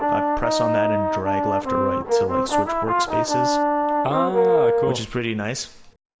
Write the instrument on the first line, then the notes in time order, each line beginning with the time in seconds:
trombone
0.00 D4
0.41 D#4
1.23 D4
1.63 C4
2.08 A#3
2.27 C4
2.50 D4
2.66 E4
2.87 F4
3.08 D#4
3.28 D4
4.11 C4
4.32 A#3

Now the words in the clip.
I press on that and drag left or right to like switch workspaces, Ah, cool. which is pretty nice.